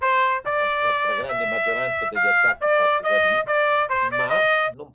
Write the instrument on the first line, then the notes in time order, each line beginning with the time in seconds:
trumpet
0.01 C5
0.45 D5
1.28 E5
2.14 F5
2.60 D5
3.03 D#5
3.46 D5
3.89 C5
4.11 D5
4.29 D#5